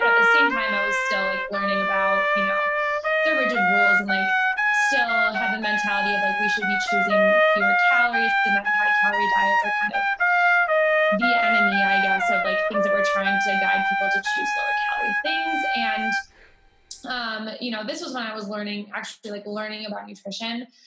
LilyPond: \new Staff \with { instrumentName = "trumpet" } { \time 4/4 \tempo 4 = 118 ais'4 c''2 d''4~ | d''2 dis''4 f''4 | fis''4 gis''4 f''8 fis''8 gis''4~ | gis''4 fis''8 f''8 dis''4 f''4 |
g''4 gis''4 ais''4 gis''8 g''8 | f''4 dis''4 f''4 g''4 | f''8 dis''8 d''4 g''2 | gis''2 g''2 | }